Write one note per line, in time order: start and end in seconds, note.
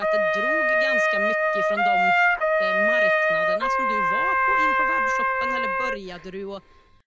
0.00 1.76 D#5
1.76 2.36 F5
2.40 3.60 D#5
3.61 6.00 C5